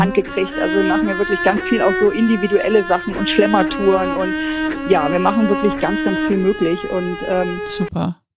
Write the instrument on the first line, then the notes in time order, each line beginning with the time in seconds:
cello
0.00 C4
0.28 C#4
0.52 D#4
1.04 F4
1.60 F#4
2.06 F4
3.17 D#4
3.68 C#4
4.20 D#4
4.73 C#4
5.79 D#4
6.33 G#4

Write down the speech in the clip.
Hand gekriegt. Also wir machen ja wirklich ganz viel auch so individuelle Sachen und Schlemmertouren und ja, wir machen wirklich ganz, ganz viel möglich und ähm, super.